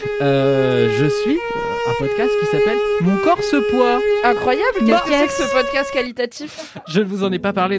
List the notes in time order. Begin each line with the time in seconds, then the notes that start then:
0.00 G#4
1.36 A#4
2.02 G#4
3.04 G4
3.36 G#4
4.73 C#5